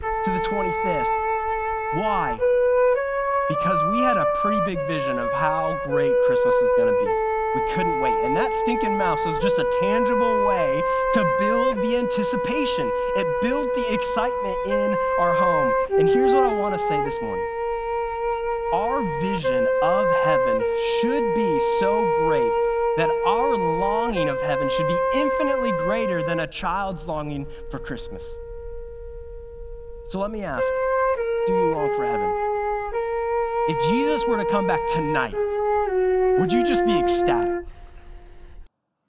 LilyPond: \new Staff \with { instrumentName = "flute" } { \time 4/4 \tempo 4 = 51 a'2 b'8 cis''8 d''4 | cis''4 b'4 a'2 | b'4 c''4 b'2~ | b'8 c''4 g'8 gis'8 ais'4.~ |
ais'8 c''4 ais'2~ ais'8~ | ais'8 c''2 ais'4.~ | ais'2 c''8 ais'8 gis'4 | ais'2 gis'8 fis'8 f'4 | }